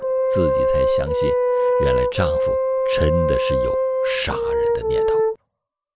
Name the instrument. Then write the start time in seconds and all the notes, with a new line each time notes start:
horn
0.00 C5
1.06 B4
2.14 C5
4.29 A#4
4.80 A4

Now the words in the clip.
自己才相信，原来丈夫真的是有杀人的念头。